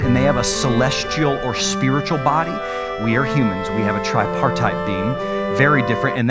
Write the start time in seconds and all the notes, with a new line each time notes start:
0.00 G3 G4 B4 D5
0.51 A3 C5
1.05 B3 D5
1.56 G3
2.07 C4 E5
2.57 B3
3.08 A3 A4 C5
3.63 G3
4.14 F3 D5
5.16 G3 G4 B4
5.68 F4